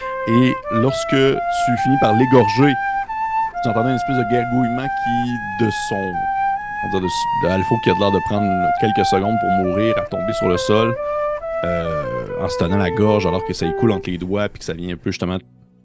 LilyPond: \new Staff \with { instrumentName = "flute" } { \time 4/4 \tempo 4 = 137 c''4. d''8 e''4 f''4 | g''4 a''4 g''4 a''4 | f''2. g''4 | gis''2 g''4 gis''4 |
ais''4 a''2 f''4 | g''4 f''4 d''4 e''4 | c''4 d''4 e''4 d''8 c''8 | b'4 a'2 g'4 | }